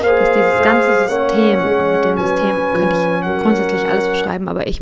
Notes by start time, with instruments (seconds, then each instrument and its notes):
0.00 tuba A#3, trombone G#4, horn C5, trumpet F5
0.58 tuba G#3
1.07 tuba A#3, trombone C#4, horn C#5, trumpet F#5
1.63 tuba G#3
2.16 tuba F#3, horn B4, trumpet G#5
2.73 tuba F3
3.22 tuba F#3, horn A#4, trumpet F#5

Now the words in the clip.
Dass dieses ganze System, und mit dem System könnte ich grundsätzlich alles beschreiben, aber ich